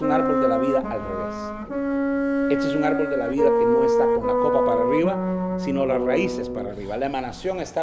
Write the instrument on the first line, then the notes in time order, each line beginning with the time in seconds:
bassoon
0.00 C4
0.82 G#3
1.69 C#4
3.36 A#3
4.20 B3
5.01 F#3
5.84 B2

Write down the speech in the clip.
un árbol de la vida al revés. Este es un árbol de la vida que no está con la copa para arriba, sino las raíces para arriba. La emanación está